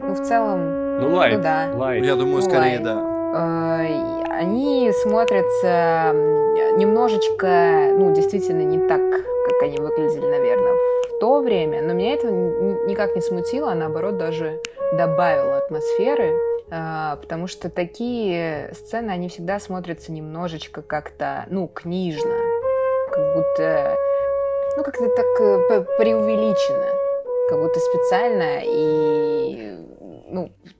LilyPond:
\new Staff \with { instrumentName = "horn" } { \time 4/4 \tempo 4 = 65 cis'2 fis'4 e'4~ | e'4 b'4. a'4. | g'4 fis'4 b'8 ais'8 b'4 | ais'1 |
cis''4 ais'4 gis'2~ | gis'1 | ais'8 c''8 cis''2 b'4 | cis''4. b'4. ais'4 | }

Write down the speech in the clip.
Ну, в целом... Ну, light. Ну, да. Light. Я думаю, ну, скорее, light. да. Э, они смотрятся немножечко, ну, действительно не так, как они выглядели, наверное, в то время, но меня это никак не смутило, а наоборот даже добавило атмосферы, э, потому что такие сцены, они всегда смотрятся немножечко как-то, ну, книжно, как будто, ну, как-то так э, преувеличено, как будто специально, и, ну,